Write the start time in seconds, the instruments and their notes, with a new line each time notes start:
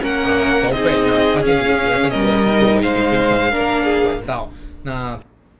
0.00 cello A#3, viola C#4, violin A#4 F#5
0.71 cello C4, viola D#4, violin G#4 D#5
1.40 cello C#4, viola C#4, violin F5
2.09 cello G3, violin A#4 D#5
2.46 viola D#4
2.82 cello G#3, violin C5 F5
3.50 cello A#3, viola D4, violin A#4
3.84 violin G#4